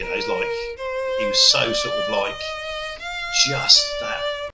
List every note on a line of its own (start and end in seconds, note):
0.01 0.76 A#4
0.76 1.50 C5
1.50 2.23 D5
2.23 2.98 D#5
2.99 3.74 F5
3.75 4.50 D5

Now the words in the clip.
You know, he's like he was so sort of like just that